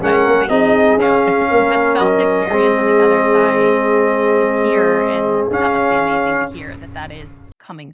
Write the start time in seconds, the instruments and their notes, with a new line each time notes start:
0.00 tuba G#3, trombone C#4, horn A#4, trumpet F#5
0.26 tuba A#3
0.48 tuba C4, trombone D#4, horn G#4, trumpet D#5
0.97 tuba C#4, trombone C#4, trumpet F5
1.49 tuba A#3, horn A#4
1.98 tuba F#3, trumpet D#5
2.48 tuba G#3, trombone C4, horn G#4
5.50 tuba C#4, trombone C#4, trumpet F5